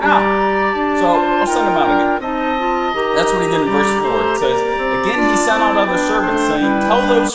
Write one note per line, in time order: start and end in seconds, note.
0.00 0.74 G3
0.00 1.10 G4
0.00 1.10 D5
0.00 0.72 A#5
0.72 1.47 D4
0.72 1.45 A5
1.10 2.20 F4
1.10 1.48 C5
1.46 1.83 D#4
1.46 2.20 A#4
1.46 2.19 G5
1.84 2.19 D4
2.19 2.93 C4
2.19 2.58 D#4
2.19 3.65 D#5
2.19 2.94 A5
2.58 2.93 F4
2.93 3.66 D#3
2.93 5.13 G4
2.93 5.12 A#5
3.65 4.02 G3
3.65 4.02 D5
4.02 4.39 A3
4.02 4.39 C5
4.39 4.75 A#3
4.39 6.21 D5
4.77 5.14 C4
5.12 5.48 D4
5.12 5.50 F4
5.12 5.85 A5
5.48 5.84 C4
5.48 5.88 E4
5.84 6.21 B3
5.84 6.59 D4
5.84 7.30 G5
6.21 6.59 A3
6.21 6.58 C5
6.59 7.30 G3
6.59 6.95 E4
6.59 7.30 B4
6.96 7.30 D4